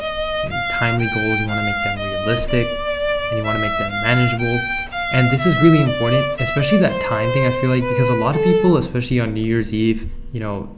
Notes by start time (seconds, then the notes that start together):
0.00 D#5
0.50 F5
0.99 G5
1.47 F5
1.96 D#5
2.47 D5
3.43 E5
3.90 F5
4.38 G5
4.91 F5
5.38 E5
5.86 D5
6.37 E5
6.59 D5
6.88 C5
7.80 B4
8.32 A4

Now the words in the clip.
timely goals, you want to make them realistic, and you want to make them manageable. And this is really important, especially that time thing. I feel like because a lot of people, especially on New Year's Eve, you know,